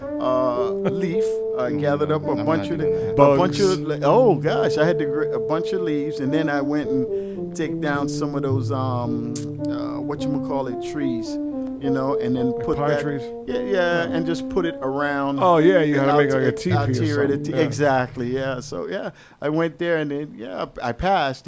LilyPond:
\new Staff \with { instrumentName = "tuba" } { \time 4/4 \tempo 4 = 108 d'4 g4 a4 d4 | d'4 a4 d2 | a2.~ a16 d'8.~ | d'16 a8 g8 f8 e8 d4 a,8.~ |
a,16 d4 d'4 c'4 f'8 e'16~ | e'16 d'8 c'8 ais8 a8 ais4.~ ais16~ | ais16 b4 c'4 cis'4.~ cis'16 | d'4 a4 a,4 d4 | }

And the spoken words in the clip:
uh, leaf. I gathered no, up a I'm bunch of the, doing a bunch of oh gosh, I had to gr- a bunch of leaves, and then I went and take down some of those um, uh, what you call it trees, you know, and then Like put pine that trees? yeah, yeah, and just put it around. Oh yeah, you had to make like a teepee out or here at a something. t- Yeah. Exactly, yeah. So yeah, I went there and then yeah, I passed.